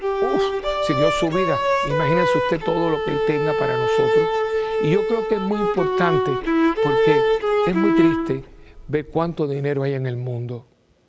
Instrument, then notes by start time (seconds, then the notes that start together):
violin
0.00 G4
0.63 D5
1.31 C#5
1.90 B4
2.61 A4
5.50 G#4
5.77 F#4
6.45 E4
6.75 A4
7.40 G#4
7.74 E4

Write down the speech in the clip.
Uf, si dio su vida, imagínense usted todo lo que Él tenga para nosotros. Y yo creo que es muy importante porque es muy triste ver cuánto dinero hay en el mundo